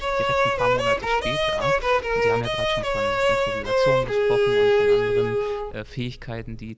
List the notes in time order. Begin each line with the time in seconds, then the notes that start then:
0.00 C#5
0.57 B4
0.78 C#5
1.02 A#4
1.21 D#5
1.60 C#5
1.81 B4
2.02 A#4
2.44 D#5
2.82 C#5
3.65 C5
4.08 G#4